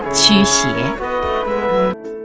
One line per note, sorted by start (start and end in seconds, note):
0.00 0.50 C#3
0.00 0.98 E4
0.00 0.72 G#4
0.00 1.01 C#5
0.50 0.98 C#4
0.73 0.97 A#4
0.98 1.22 B3
0.98 1.46 F#4
0.98 1.94 B4
0.98 1.46 D#5
1.22 1.45 A3
1.45 1.69 G#3
1.45 1.94 B3
1.45 1.94 E5
1.70 1.94 F#3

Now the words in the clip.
驱邪。